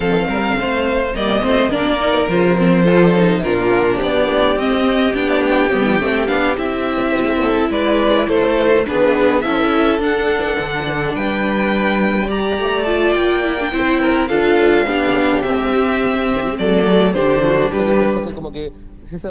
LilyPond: <<
  \new Staff \with { instrumentName = "violin" } { \time 4/4 \tempo 4 = 105 f''2 dis''4 d''4 | c''2 ais'4 d''4 | dis''4 g''16 d''16 g''4. f''8 e''8~ | e''4. d''4 c''4 b'8~ |
b'8 e''4 fis''2 g''8~ | g''4. ais''4 a''8 g''4~ | g''4 f''2 e''4~ | e''4 d''4 c''4 b'4 | }
  \new Staff \with { instrumentName = "violin" } { \time 4/4 a'8 ais'8 c''4 d''8 c''8 ais'4~ | ais'4 a'4 f'4 g'4~ | g'1~ | g'4 a'8 b'4 a'4 gis'8~ |
gis'8 a'2. b'8~ | b'4. d''2~ d''8 | c''8 ais'8 a'4 g'2~ | g'4 a'4 g'8 fis'8 g'4 | }
  \new Staff \with { instrumentName = "viola" } { \time 4/4 c'2 ais8 c'8 d'8 dis'8 | f'8 c'8 f'8 dis'8 d'2 | c'4 d'4 b8 c'8 d'8 e'8~ | e'2.~ e'8 d'8~ |
d'8 e'4 d'2~ d'8~ | d'4. g'4 f'4 e'16 d'16 | e'4 f'4 d'4 c'4~ | c'4. a8 d'2 | }
  \new Staff \with { instrumentName = "cello" } { \time 4/4 f8 g8 a4 g8 a8 ais4 | f2 ais,4 b4 | c'4 b4 g8 a8 b8 c'8~ | c'4. gis4 a4 b8~ |
b8 cis'4 d'4 d4 g8~ | g2 a4 ais4 | c'4 d'4 b4 c'4~ | c'4 fis4 d4 g4 | }
>>